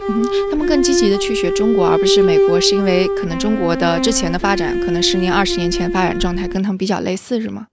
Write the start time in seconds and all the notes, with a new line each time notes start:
0.00 G4
0.60 F4
1.13 G4
3.27 C4
4.41 F4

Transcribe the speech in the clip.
嗯哼，他们更积极的去学中国，而不是美国，是因为可能中国的之前的发展，可能十年、二十年前发展状态跟他们比较类似，是吗？